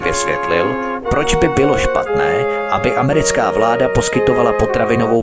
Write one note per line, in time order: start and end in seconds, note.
0.00 0.52 C#4
0.00 1.02 F4
0.00 1.02 G#4
0.00 1.02 C#5
0.52 1.03 C4
1.03 2.06 A#3
1.03 2.05 F#4
1.03 1.56 A#4
1.03 2.05 F#5
1.57 2.09 C5
2.05 3.08 G#3
2.05 3.09 G#4
2.05 4.11 C#5
2.05 3.08 F5
3.08 4.11 F#3
3.08 4.13 A#4
3.08 5.16 D#5
4.11 5.16 G#3
4.11 4.64 G#4
4.11 5.15 C5
4.68 5.16 F#4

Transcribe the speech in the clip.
vysvětlil, proč by bylo špatné, aby americká vláda poskytovala potravinovou